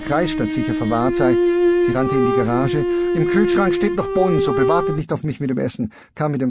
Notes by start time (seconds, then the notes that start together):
0.00 D#4
1.00 F4
1.96 G4
2.48 F4
3.98 G4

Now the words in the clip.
Kreisstadt sicher verwahrt sei, Sie rannte in die Garage. Im Kühlschrank steht noch Bohnensuppe, wartet nicht auf mich mit dem Essen, kam mit dem